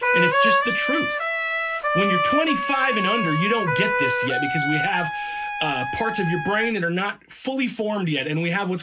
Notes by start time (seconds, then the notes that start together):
0.01 B4
0.31 C#5
0.61 D5
1.19 E5
1.82 D5
2.46 C#5
3.66 B4
4.29 F#5
4.90 G#5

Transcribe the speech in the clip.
And it's just the truth. When you're 25 and under, you don't get this yet because we have uh, parts of your brain that are not fully formed yet, and we have what's